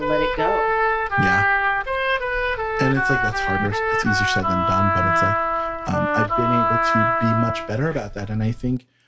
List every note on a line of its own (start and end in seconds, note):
0.00 0.37 B4
0.37 1.10 A4
1.10 1.84 G4
1.86 2.20 C5
2.20 2.57 B4
2.57 2.94 A4
2.95 3.32 F#4
3.32 3.69 G4
3.71 4.04 A4
4.04 4.41 F#4
4.41 5.90 E4
5.90 6.27 D4
6.28 7.76 E4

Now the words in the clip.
let it go. Yeah. And it's like that's harder. It's easier said than done, but it's like um, I've been able to be much better about that. And I think